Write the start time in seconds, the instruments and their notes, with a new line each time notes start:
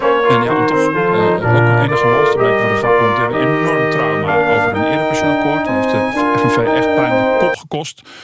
0.00 tuba A#3, trombone C#4, horn C5, trumpet C#5
0.24 trombone F4, horn A#4
0.46 tuba D#3, trombone F#4, trumpet C5
0.72 trombone C4
0.93 tuba F3, trombone F4, horn A4
1.19 trombone D#4
1.40 tuba A#2, trombone D4, horn F4, trumpet A#4
1.87 tuba A#3, trombone F4, horn A#4, trumpet D5
2.15 tuba A3
2.34 tuba G3, trombone G4, trumpet D#5
2.82 tuba A#3, trombone F4, trumpet D5
3.30 tuba D#3, trombone G4, trumpet D#5
4.24 tuba A#3, trombone D4, trumpet F5
4.71 tuba D#4, trombone D#4, trumpet G5
5.21 tuba D4
5.65 tuba C4, horn C5, trumpet G#5
6.12 tuba D4, trombone F4, horn A#4
6.63 tuba D#4, trombone D#4, trumpet G5
6.85 tuba D4
7.07 tuba C4, horn C5
7.35 tuba A#3